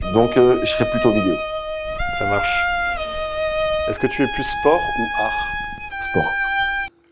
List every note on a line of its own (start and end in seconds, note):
0.01 1.98 D#5
1.98 2.96 F5
2.96 3.95 D#5
3.97 5.90 G#5
5.90 6.88 G5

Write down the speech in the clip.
Donc, je serai plutôt vidéo. Ça marche. Est-ce que tu es plus sport ou art? Sport.